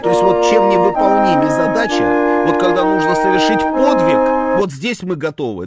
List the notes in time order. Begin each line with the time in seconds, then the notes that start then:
0.00 A#3 F4 D5 A#5
0.93 C4 D#4 D#5 G5
1.40 G#5
1.86 D4 F4 A#4
2.77 D#4 G5
3.71 C4 C5 G#5